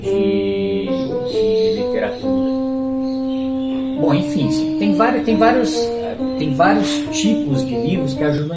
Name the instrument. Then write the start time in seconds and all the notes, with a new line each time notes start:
tuba
0.03 G3
0.86 C4
1.09 B3
1.32 A3
1.76 B3
2.22 C4
3.96 D4
4.40 D#4
4.81 D4
5.28 D#4
5.73 A#3
6.18 C4
6.61 D4
7.05 D#4
7.24 D4
7.51 C4
7.71 A#3
7.94 C4
8.16 D4